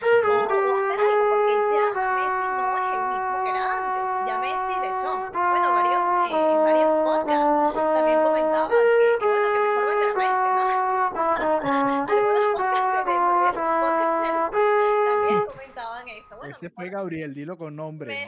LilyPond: \new Staff \with { instrumentName = "trombone" } { \time 4/4 \tempo 4 = 124 ais'8 gis'8 g'4 gis'2 | fis'1~ | fis'2. f'4~ | f'4 dis'2 d'4 |
dis'2 ais'4 gis'4~ | gis'4 fis'2 e'8 dis'8 | cis'4 gis'4 fis'4 f'4 | e'2 gis'2 | }